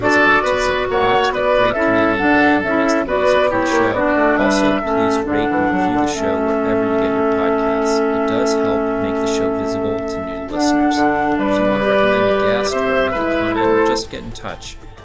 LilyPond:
<<
  \new Staff \with { instrumentName = "flute" } { \time 4/4 \tempo 4 = 137 d''2 fis''4 d''4 | e''4 fis''4 e''4 d''4 | cis''4 d''4 e''2 | fis''2 e''2~ |
e''1~ | e''1 | fis''2 d''2~ | d''4 e''2 c''4 | }
  \new Staff \with { instrumentName = "oboe" } { \time 4/4 a'4 b'4 cis''4 b'4 | a'2. b'4 | g'4 fis'4 b'4 a'4~ | a'1~ |
a'1~ | a'1~ | a'2 b'2~ | b'4 c''4 b'4 a'4 | }
  \new Staff \with { instrumentName = "clarinet" } { \time 4/4 fis'1 | e'4 d'4 e'4 fis'4 | e'4 d'2 cis'4 | d'2 cis'2~ |
cis'1~ | cis'1 | d'2. g'4~ | g'2 e'2 | }
  \new Staff \with { instrumentName = "bassoon" } { \time 4/4 d'4 b4 ais4 b4 | cis'4 d'4 cis'4 b4~ | b8 ais8 b8 a8 g4 a4 | d8 e8 fis8 d8 a2~ |
a1~ | a1 | d'4 d4 g2~ | g4 c'4 gis4 a4 | }
>>